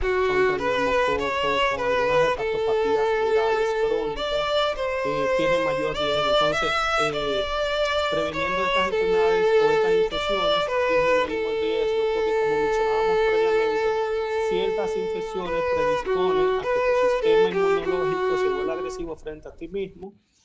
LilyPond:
\new Staff \with { instrumentName = "violin" } { \time 4/4 \tempo 4 = 101 fis'4 b'4 cis''4 b'4 | a'2. d''4 | c''2 d''4 e''4 | d''2 cis''4 a'4~ |
a'4 d''4 b'4 a'4~ | a'1~ | a'2 b'4 fis'4 | b'4 a'8 g'8 fis'2 | }